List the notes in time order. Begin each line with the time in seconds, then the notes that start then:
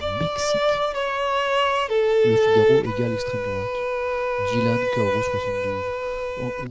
0.00 D5
0.94 C#5
1.89 A4
2.84 B4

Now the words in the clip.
Mexique. Le Figaro égale extrême droite. Dylan Kaoro 72. On, on